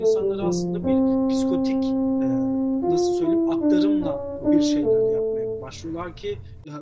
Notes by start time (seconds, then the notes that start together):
0.00 A3
0.20 G3
0.42 F3
0.83 C4
2.82 F4
3.22 E4
3.60 D4
4.01 C#4
4.43 D4
4.82 A3